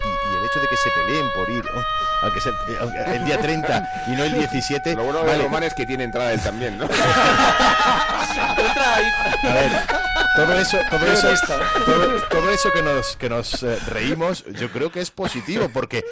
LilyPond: \new Staff \with { instrumentName = "oboe" } { \time 4/4 \tempo 4 = 146 cis''1 | dis''2. fis''4~ | fis''1~ | fis''1~ |
fis''4 dis''2. | gis''1 | fis''2 gis''8 fis''8 f''4 | dis''2 cis''2 | }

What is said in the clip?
y- y el hecho de que se peleen por ir, aunque sea el, aunque el día 30 y no el 17, Lo bueno de vale, Román es que tiene entrada él también, ¿no? A ver, todo eso, todo eso, Periodista. todo, todo eso que nos que nos eh, reímos, yo creo que es positivo porque